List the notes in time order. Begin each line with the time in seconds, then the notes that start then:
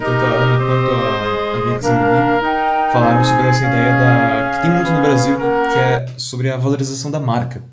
0.00 D#4 G4 A#4 D#5
0.58 C4 C5
1.20 G#3 G#4
1.80 A#3 D4 A#4 F5
2.40 D#4 G5
2.98 C4 G#4 G#5
3.62 C#4 F5
4.82 B3
5.38 A#3 A#4 F#5